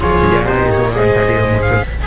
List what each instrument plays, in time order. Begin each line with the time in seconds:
0.00 tuba F3, trombone F4, horn G#4, trumpet C#5
0.43 tuba C4, trombone D#4, horn G4, trumpet C5
0.67 tuba A#3, trumpet C#5
0.93 tuba G#3, trombone G#4, horn C5, trumpet D#5
1.37 tuba G#2
1.62 trumpet F5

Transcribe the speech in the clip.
ya eso han salido muchos